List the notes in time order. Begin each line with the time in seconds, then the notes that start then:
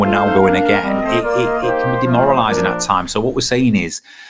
0.00 A3 F4 C5 F5
0.20 D#4
0.41 A#3 D4 A#4
0.80 G3 C4 D#5
1.02 A3 C5
1.22 A#3 F4 D5
1.43 D#5
1.61 D#3 G4 C5
2.03 F3 A3 F4
2.26 D#4
2.44 A#2 F3 D4 A#4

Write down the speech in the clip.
we're now going again, Yeah. it, it it can be demoralizing at times. So what we're saying is.